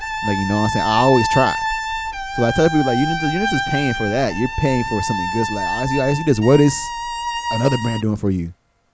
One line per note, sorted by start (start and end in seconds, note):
0.00 2.12 A5
2.12 4.27 G5
4.29 6.41 A5
6.41 8.02 A#5